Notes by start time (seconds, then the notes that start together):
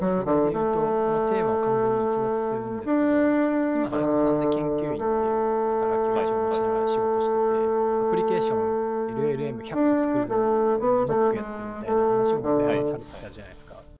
0.00 F#3
0.24 D3
0.53 A3
2.85 D4
3.89 D3
4.98 A3
9.73 D4
10.28 A3
10.79 B3
11.08 A3
11.34 G#3
11.85 A3
12.42 D3